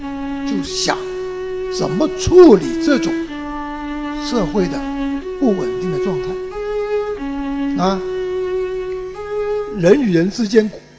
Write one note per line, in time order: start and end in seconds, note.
0.00 0.65 C#4
0.66 2.62 F#4
2.62 3.27 E4
3.28 4.56 D4
4.56 5.21 C#4
5.21 6.51 F#4
6.51 7.16 G#4
7.17 7.83 C#4
7.84 9.14 F#4
9.14 9.79 G#4